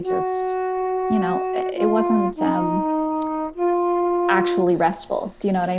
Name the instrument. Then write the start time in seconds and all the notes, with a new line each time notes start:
saxophone
0.00 F#4
1.72 F4
2.33 D#4
3.53 F4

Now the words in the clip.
just you know it wasn't um, actually restful. Do you know what I